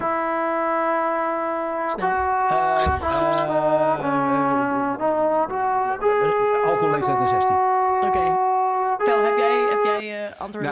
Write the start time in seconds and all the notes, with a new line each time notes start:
0.00 E4
2.01 F#4
3.00 E4
3.48 D#4
4.01 C#4
4.99 D#4
5.49 F#4
6.01 G#4
7.00 F#4
8.99 G#4